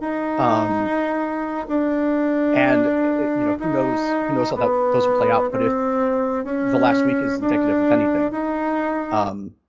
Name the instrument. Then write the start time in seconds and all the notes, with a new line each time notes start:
bassoon
0.00 D#4
1.68 D4
3.59 D#4
4.55 B3
5.51 C4
6.44 C#4
7.40 D4
8.31 D#4